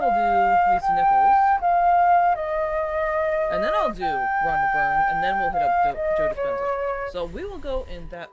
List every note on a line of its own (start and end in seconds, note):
0.00 0.79 F5
0.81 1.60 G5
1.60 2.35 F5
2.35 3.93 D#5
4.00 5.53 G5
5.53 5.92 F5
5.94 6.33 D#5
6.35 7.14 C#5